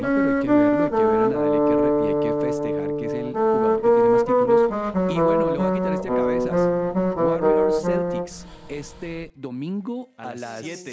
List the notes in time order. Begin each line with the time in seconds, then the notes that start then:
0.00 C#4
0.46 D4
0.90 A3
1.31 D3
3.33 A3
3.82 A#3
4.25 B3
4.46 A#3
4.69 G#3
4.93 F#3
5.14 E3
5.57 F#3
6.05 B2
6.49 F3
6.93 F#3
7.15 E3
7.40 D#3
7.82 F3